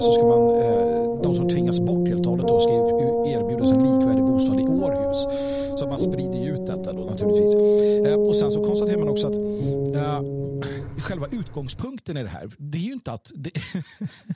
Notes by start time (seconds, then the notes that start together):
0.00 A#3
1.21 F3
2.42 A#3
3.60 C4
4.78 C#4
6.00 F#3
7.19 G#3
9.59 C#3